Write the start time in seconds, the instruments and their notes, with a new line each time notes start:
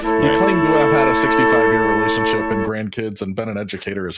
0.00 bassoon A3, clarinet E4, oboe A4, flute C#5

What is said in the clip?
he right. claimed to have had a 65 year relationship and grandkids and been an educator his